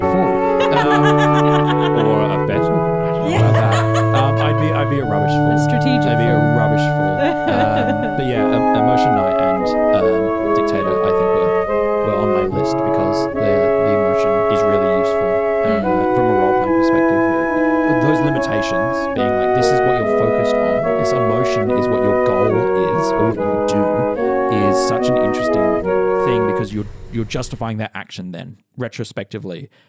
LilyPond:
<<
  \new Staff \with { instrumentName = "flute" } { \time 4/4 \tempo 4 = 72 a'4 d''4 b'2 | cis''2 fis''2~ | fis''2 gis''8 fis''8 e''8 dis''8 | cis''4 dis''2 cis''4 |
e''2. fis''4 | gis''2. fis''4 | e''2 dis''4 cis''4 | b'4 cis''4 dis''4 cis''4 | }
  \new Staff \with { instrumentName = "saxophone" } { \time 4/4 fis'8 gis'8 a'2 gis'4 | a'1~ | a'2 gis'2 | cis''2 c''4 gis'4 |
cis''2. b'4~ | b'2 cis''4 dis''4~ | dis''4 cis''4 b'4 ais'4 | gis'4 fis'4. gis'8 ais'4 | }
  \new Staff \with { instrumentName = "horn" } { \time 4/4 cis'4 fis'2 e'4~ | e'2 d'2~ | d'2 dis'4 cis'8 dis'8 | e'4 a'4 gis'8 fis'8 e'4 |
gis'2. fis'4 | e'2. fis'4 | b4 fis'2~ fis'8 e'8 | dis'4 cis'4 dis'8 e'8 fis'4 | }
  \new Staff \with { instrumentName = "tuba" } { \time 4/4 fis4 d2 e4 | a,2 d2~ | d4 cis'4 c'4 cis'8 b8 | a8 gis8 fis4 gis4 cis4 |
cis'2. dis'4 | e'4 dis'4 cis'4 b8 ais8 | gis4 ais4 b4 fis4 | gis4 ais4 b4 fis4 | }
>>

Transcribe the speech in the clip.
fool um, or a better one. I don't know about that. Um, I'd be I'd be a rubbish fool. A strategic I'd be a rubbish fool. Um, but yeah, emotion knight and um, dictator. I think were were on my list because the the emotion is really useful. Uh, from a role playing perspective, I- I- those limitations being like this is what you're focused on, this emotion is what your goal is, or what you do, is such an interesting thing because you're you're justifying that action then retrospectively,